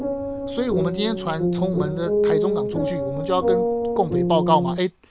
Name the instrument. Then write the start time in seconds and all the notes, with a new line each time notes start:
tuba
0.00 C#4
0.72 F#3
1.39 F3
1.75 F#3
2.05 G#3
2.74 C#4
3.41 A#3
4.10 F3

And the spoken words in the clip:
所以我们今天船从我们的台中港出去，我们就要跟共匪报告嘛。诶，